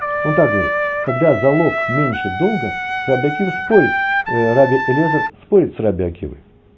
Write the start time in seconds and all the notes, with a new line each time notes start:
0.00 D5
1.07 E5
2.12 F#5
3.70 G5
4.25 A5